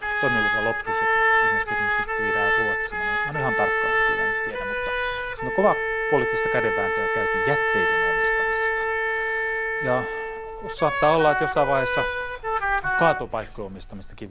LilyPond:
\new Staff \with { instrumentName = "oboe" } { \time 4/4 \tempo 4 = 145 gis'2 a'2 | gis'4 a'2 gis'4 | a'2. b'4~ | b'4 a'2.~ |
a'1~ | a'1~ | a'2 cis''4 fis'4 | b'2 a'8 g'8 fis'4 | }